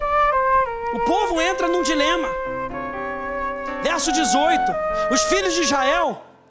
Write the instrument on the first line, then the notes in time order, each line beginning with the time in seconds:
flute
0.00 D5
0.31 C5
0.65 A#4
1.35 C5
2.72 C#5
4.04 F#5
4.71 D#5
5.39 C#5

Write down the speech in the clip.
O povo entra num dilema. Verso 18: Os filhos de Israel